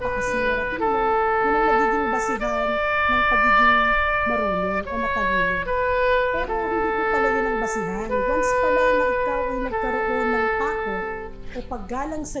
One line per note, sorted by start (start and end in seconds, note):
0.00 0.80 B4
0.80 2.40 A4
2.40 4.83 D5
4.85 5.65 C#5
5.65 6.46 B4
6.48 8.09 A4
8.09 9.71 B4
9.71 11.33 A4